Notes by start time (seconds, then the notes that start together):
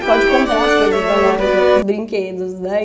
0.00 E4 G4 B4 G5
0.28 C#5
0.45 D4 A4 D5 F#5
0.91 A3 C#5 E5
1.13 G4
1.37 B3 F#4 B4 D5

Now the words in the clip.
pode comprar as coisas da loja, os brinquedos, né?